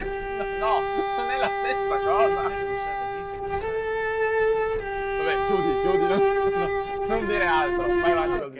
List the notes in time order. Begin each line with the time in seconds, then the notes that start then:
0.00 G4
3.61 A4
4.79 G4
7.20 F4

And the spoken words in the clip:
No, no, non è la stessa cosa. L'inglese non serve a niente, cosa serve? Vabbè, chiudi, chiudi, no, no, non dire altro. Vai avanti ah, col okay.